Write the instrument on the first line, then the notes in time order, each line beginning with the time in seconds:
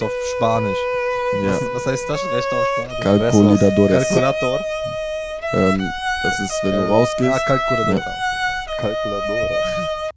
violin
0.00 B4
2.13 C#5
2.89 D#5
5.41 E5
5.79 F#5
6.49 D#5
7.22 E5
7.96 F#5
8.67 D#5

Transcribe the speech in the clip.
auf Spanisch. Ja. Was, was heißt Taschenrechner auf Spanisch? Calculidadores. Calculator. Ähm, das ist, wenn du rausgehst. Ah, Calculadora, okay. Calculadora.